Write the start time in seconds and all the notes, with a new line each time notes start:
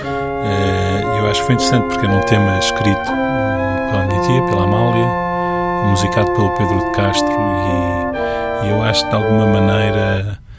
0.00 C#3 C#4 G#4 F5
1.02 C#4 F4
1.56 C4
2.06 A#3 C#5 G5
3.06 C4 E4 C5
3.57 G#5
4.07 F3 F4 A5
6.12 F4
6.63 E4
7.12 D4 D5
7.66 C4
8.13 A#3 E4 G5
8.69 D4
9.17 A3 E4 C#5